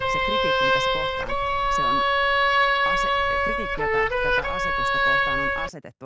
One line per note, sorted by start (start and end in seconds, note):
0.00 1.25 C5
1.28 3.78 C#5
3.78 4.09 A4
4.10 4.42 B4
4.43 5.69 C#5